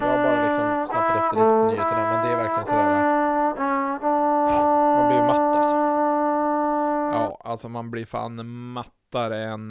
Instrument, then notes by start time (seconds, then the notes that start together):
trombone
0.00 D4
0.91 E4
1.33 A3
1.77 E4
2.66 D4
3.56 C#4
4.00 D4